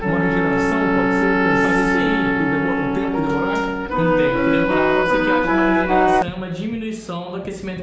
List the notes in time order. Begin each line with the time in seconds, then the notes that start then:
0.00 F#3 C#4 A4 F#5
3.12 A#4
3.89 B3 D#4 B4
4.30 C#4 E4
4.66 D#4 F#4
5.06 B3 D#4
5.43 E4 G#5
5.84 D#4 F#4 F#5